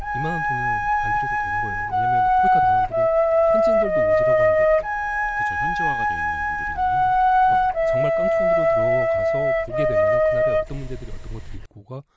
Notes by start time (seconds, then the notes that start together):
0.00 G#5
1.89 F#5
2.90 E5
3.84 D#5
4.82 G#5
6.75 F#5
7.73 E5
9.69 D#5